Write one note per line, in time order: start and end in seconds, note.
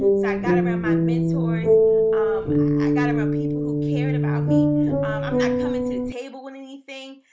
0.00 0.41 G3
0.45 0.81 F3
0.81 1.63 E3
1.63 2.44 A3
2.47 4.47 D3
4.47 4.87 D4
4.90 5.30 C#4
5.30 6.11 B3